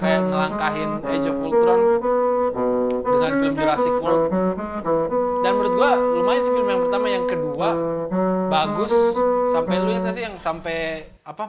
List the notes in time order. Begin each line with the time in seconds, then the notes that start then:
0.00 F#3
0.49 G#3
1.02 C#3
1.50 A#3
2.00 B3
2.53 B2
3.03 B3
3.27 C#4
3.56 D#4
3.74 B3
4.04 E3
4.30 F#3
4.56 G#3
4.83 E3
5.08 B3
7.58 E3
8.10 F#3
8.62 G#3
8.88 A#3
9.13 B3
9.66 F#3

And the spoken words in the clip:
kayak ngelangkahin Age of Ultron dengan film Jurassic World. Dan menurut gua lumayan sih film yang pertama. Yang kedua bagus. Sampai lu ingat gak sih yang sampai apa